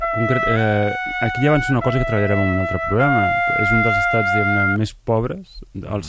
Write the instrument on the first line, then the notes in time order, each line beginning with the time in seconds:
trumpet
0.00 E5
0.56 F#5
1.79 E5
2.98 F5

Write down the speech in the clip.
Concret, eh, aquí ja avança una cosa que treballarem en un altre programa. És un dels estats, diguem-ne, més pobres, el mm.